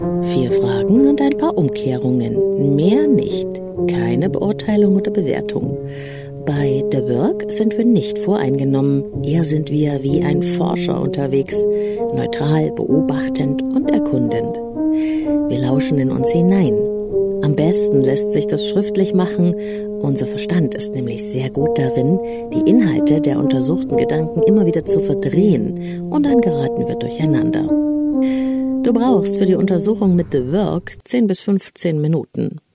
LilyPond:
\new Staff \with { instrumentName = "tuba" } { \time 4/4 \tempo 4 = 64 f8 g8 gis4. g8 gis8 fis8 | f8 cis8 gis4 cis4 gis4~ | gis4.~ gis16 cis4 f4 fis16~ | fis16 gis8 ais4 c'4 d'8 ais8 dis'16~ |
dis'16 d'8 c'8 ais8 gis8 g8 gis4~ gis16~ | gis2. ais4 | dis'8 d'8 c'8 ais8 a8 g8 f4 | ais4 dis'8 d'8 c'4 g4 | }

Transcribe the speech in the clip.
Vier Fragen und ein paar Umkehrungen. Mehr nicht. Keine Beurteilung oder Bewertung. Bei The Work sind wir nicht voreingenommen, eher sind wir wie ein Forscher unterwegs, neutral, beobachtend und erkundend. Wir lauschen in uns hinein. Am besten lässt sich das schriftlich machen, unser Verstand ist nämlich sehr gut darin, die Inhalte der untersuchten Gedanken immer wieder zu verdrehen, und dann geraten wir durcheinander. Du brauchst für die Untersuchung mit The Work 10 bis 15 Minuten.